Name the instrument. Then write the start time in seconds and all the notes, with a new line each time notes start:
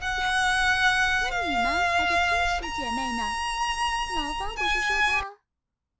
violin
0.00 F#5
1.31 F5
2.62 A#5
4.56 G#5